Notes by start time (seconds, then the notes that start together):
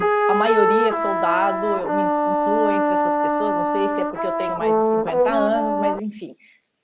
0.00 G#4
0.46 A4
0.91 E4
1.86 D4
4.14 E4
4.59 A3
5.11 B3
5.28 C#4
5.51 D4